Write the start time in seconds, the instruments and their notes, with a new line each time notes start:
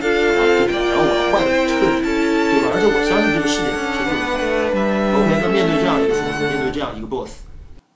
0.00 cello D4, viola F4, violin A4 F5
0.34 cello C4
0.67 cello A#3, violin D5 G5
1.35 cello C4, viola E4, violin C5
1.66 violin A#4
2.03 cello C#4, violin A4 A5
2.72 viola D4, cello D4, violin F#5
3.05 violin G5
3.39 violin F#5
3.74 cello C#4
4.05 cello B3, violin B4
4.39 cello A3
4.72 cello G3, violin E5
5.39 cello A3, viola C#4, violin A4
6.08 cello D3, viola A3, violin F#5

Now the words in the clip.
啊，对，然后我要坏的很彻底，对吧？而且我相信这个世界本身就是坏的。OK，那面对这样一个凶手，面对这样一个 boss，